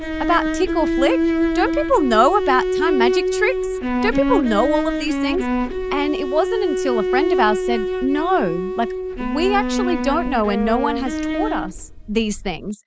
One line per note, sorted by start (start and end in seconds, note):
0.00 0.63 D#4
0.66 1.93 E4
1.93 3.81 F#4
3.81 4.11 B3
4.11 4.43 C#4
4.44 5.07 D#4
5.07 5.38 C#4
5.38 5.70 B3
5.70 9.16 F#4
9.16 10.42 B3
10.45 11.05 A#3
11.05 11.68 D#4